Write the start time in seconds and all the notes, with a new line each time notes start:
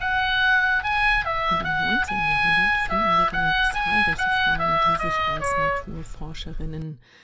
0.00 F#5
0.83 G#5
1.25 E5
1.64 F#5
2.07 G#5
2.89 E5
3.32 F#5
3.73 G#5
4.17 F#5
4.59 E5
4.98 D#5
5.39 C#5